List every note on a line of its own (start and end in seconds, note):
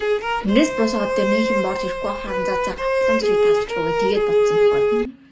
0.00 0.21 G#4
0.21 0.44 A#4
0.48 2.27 C5
2.27 2.73 B4
2.77 3.21 C5
3.21 3.67 G#4
3.68 4.14 A#4
4.14 5.05 G#4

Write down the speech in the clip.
Тэнгэрээс босоод дээр нэг юм борж ирэхгүй харан за за талган зүрхийг таалгачихгүй гэ тэгээд бодсон бохгүй юу.